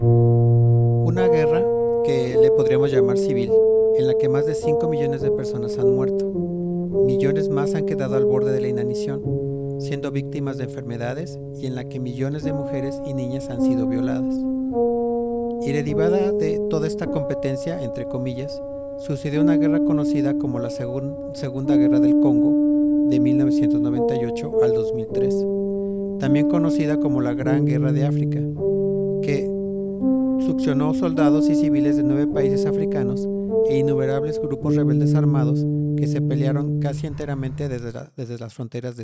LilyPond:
\new Staff \with { instrumentName = "tuba" } { \time 4/4 \tempo 4 = 52 ais,4 ais4 a8 g8 a4 | ais8 gis8 g8 f8 g4 gis4 | cis2~ cis8. cis'4 c'16~ | c'8. ais4 gis4 cis'4~ cis'16~ |
cis'8. d'4 cis'4 d'4~ d'16~ | d'8. ais8 a8 g4 d'4 d16~ | d8. g4~ g16 c'4 d'4 | g4 a4 d2 | }